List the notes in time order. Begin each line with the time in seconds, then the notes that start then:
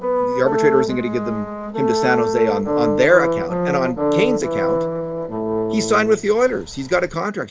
0.00 B3
0.43 A3
0.86 G#3
1.72 A3
2.64 D3
3.08 E3
3.48 F3
3.95 D3
4.40 E3
5.28 A2